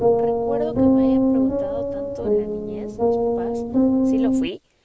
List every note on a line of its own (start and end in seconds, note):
0.00 0.75 A#3
0.75 1.49 C4
1.49 2.24 C#4
2.24 2.98 G#3
2.98 3.73 A#3
3.73 4.48 C4